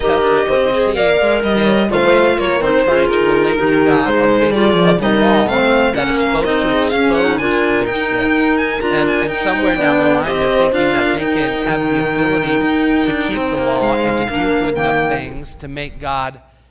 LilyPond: <<
  \new Staff \with { instrumentName = "violin" } { \time 4/4 \tempo 4 = 126 dis''2 f''4 dis''4 | f''4 cis''8 c''4 ais'4.~ | ais'8 c''4 d''4 dis''4 f''8~ | f''8 fis''8 f''8 dis''4 f''8 fis''8 gis''8~ |
gis''8 g''4. gis''8 ais''8 gis''8 g''8~ | g''4. dis''4 f''4 g''8~ | g''1~ | g''4 f''2 g''4 | }
  \new Staff \with { instrumentName = "horn" } { \time 4/4 ais'4 c''4 d''4 dis''8 cis''8 | c''4 ais'4 gis'4. g'8~ | g'8 gis'2 ais'4 c''8~ | c''8 ais'4. gis'4. ais'8~ |
ais'1 | c''8 d''4 c''4. ais'4~ | ais'1 | c''2 ais'2 | }
  \new Staff \with { instrumentName = "clarinet" } { \time 4/4 g'4. gis'8 ais'2 | f'4. dis'8 f'4. dis'8~ | dis'4. f'4 dis'4 c'8~ | c'8 cis'4 dis'4 cis'8 dis'8 f'8~ |
f'8 dis'2 f'4 dis'8~ | dis'8 d'4 g'4 f'4 dis'8~ | dis'1~ | dis'2 d'4 ais4 | }
  \new Staff \with { instrumentName = "cello" } { \time 4/4 dis'8 d'8 c'4 ais8 gis8 g4 | a4 ais8 c'8 cis'8 dis'4 dis8~ | dis8 gis4 g8 f8 g4 a8~ | a8 ais4 c'4 cis'4 d'8~ |
d'8 dis'2 d'4 dis'8~ | dis'8 b4 c'4 d'4 dis'8~ | dis'8 dis2 dis'4 d'8 | c'8 ais8 gis4 ais4 dis4 | }
>>